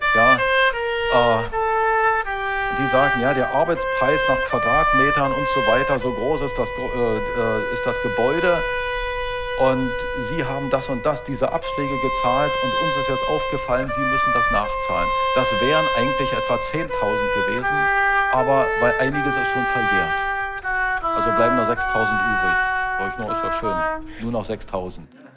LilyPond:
\new Staff \with { instrumentName = "oboe" } { \time 4/4 \tempo 4 = 80 d''8 c''8 ais'4 a'4 g'4~ | g'4 c''4 d''4 c''4 | b'1~ | b'2.~ b'8 c''8~ |
c''2~ c''8 d''4 c''8~ | c''2~ c''8 b'4 g'8~ | g'8 a'4 g'2 fis'8 | e'4 fis'2 e'8 dis'8 | }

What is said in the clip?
Ja, äh, und die sagen, ja, der Arbeitspreis nach Quadratmetern und so weiter, so groß ist das, äh, ist das Gebäude. Und Sie haben das und das, diese Abschläge gezahlt und uns ist jetzt aufgefallen, Sie müssen das nachzahlen. Das wären eigentlich etwa 10.000 gewesen, aber weil einiges ist schon verjährt. Also bleiben nur 6.000 übrig. Sag ich, no, ist ja schön. Nur noch 6000.